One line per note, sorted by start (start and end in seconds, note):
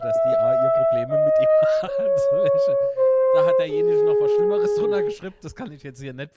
0.00 1.09 E5
1.09 1.83 D#5
1.85 2.96 C#5
2.96 3.68 C5
3.68 5.16 G#4